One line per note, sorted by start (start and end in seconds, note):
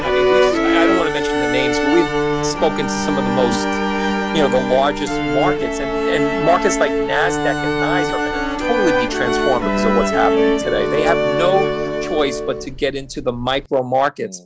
0.00 0.54 B3
0.00 0.51 F#4
0.00 0.50 B4
0.00 0.54 D5
0.51 1.04 C#4
0.51 1.01 E4
0.51 2.54 A4
0.51 1.03 E5
1.03 5.57 D4
1.03 2.03 D4
1.03 2.54 F#5
2.03 2.54 D3
2.55 5.07 G3
2.55 5.07 A#4
2.55 5.05 G5
5.05 5.56 D3
5.05 8.60 A4
5.05 5.55 F5
5.56 7.08 A3
5.56 7.10 C#4
5.56 7.07 E5
7.07 8.09 D3
7.07 10.11 D4
7.07 8.58 F#5
8.11 8.33 D4
8.33 8.59 C#4
8.59 9.07 B3
8.59 9.10 B4
8.59 9.09 G5
9.07 9.57 A3
9.07 9.59 F#4
9.07 9.61 F#5
9.59 10.13 G3
9.59 10.09 B4
9.59 10.36 E5
10.10 10.61 A3
10.10 10.61 C#4
10.10 10.61 A4
10.36 12.62 D5
10.61 12.62 D3
10.61 12.64 A3
10.61 12.66 F#4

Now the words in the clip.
I mean, we've I don't want to mention the names, but we've spoken to some of the most you know the largest markets. And and markets like nasdaq and NYSE are going to totally be transformed because of what's happening today. They have no choice but to get into the micro markets mm.